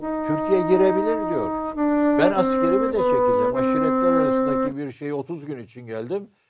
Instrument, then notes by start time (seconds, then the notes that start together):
bassoon
0.00 D#4
1.75 D4
2.34 C4
2.95 B3
3.52 C4